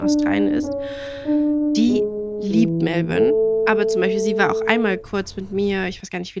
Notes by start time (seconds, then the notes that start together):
0.00 D4
0.63 C#4
1.25 D4
1.88 G#3
2.49 E3
3.13 A3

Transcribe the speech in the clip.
Australien ist, die liebt Melbourne. Aber zum Beispiel, sie war auch einmal kurz mit mir, ich weiß gar nicht, wie